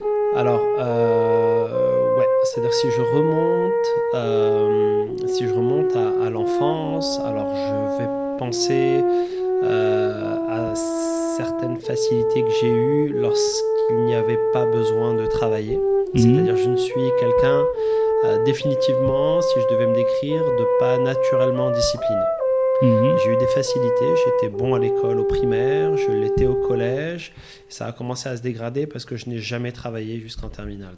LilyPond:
\new Staff \with { instrumentName = "horn" } { \time 4/4 \tempo 4 = 71 gis'4 ais'4 c''4 ais'4~ | ais'4 gis'4 fis'4. f'8 | cis'2 f'4 fis'4 | e'2 a'4. gis'8 |
a'2~ a'8 g'8 fis'4 | b'4 a'4 c''2 | b'4 c''8 d''8 e''8 c''4. | b'4 g'2. | }